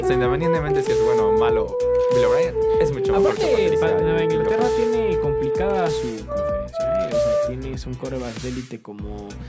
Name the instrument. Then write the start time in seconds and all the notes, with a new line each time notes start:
horn
0.01 F#4
0.40 B4
0.66 G4
0.84 A4
1.68 B4
2.52 A4
2.94 G4
3.35 A4
6.27 D5
6.72 E5
7.11 D5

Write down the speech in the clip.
O sea, independientemente si es bueno o malo, Bill O'Brien es mucho mejor Aparte, pa- y- Nueva Inglaterra tiene complicada su conferencia. ¿eh? O sea, tienes un coreback de élite como